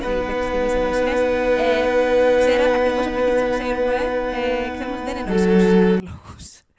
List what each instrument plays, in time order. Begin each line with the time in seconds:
0.00 cello B3, viola D#4, violin B4 F#5
5.26 cello F#3, violin A4